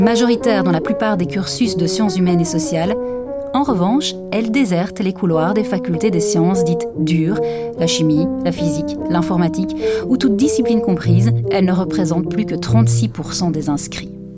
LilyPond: \new Staff \with { instrumentName = "tuba" } { \time 4/4 \tempo 4 = 147 ais4 c'4 cis'4 cis4 | fis4 fis'8 f'8 dis'8 cis'8 b4 | cis'4 fis2.~ | fis4 b4. ais8 gis4 |
ais4 dis4 ais4 b4 | c'4 d'4 dis'2 | a8 f8 g8 a8 ais4 ais,4 | g8 f8 dis4 f4 ais,4 | }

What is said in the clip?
majoritaires dans la plupart des cursus de sciences humaines et sociales, en revanche, elle déserte les couloirs des facultés des sciences dites dures, la chimie, la physique, l'informatique, ou toutes disciplines comprises, elle ne représente plus que 36% des inscrits.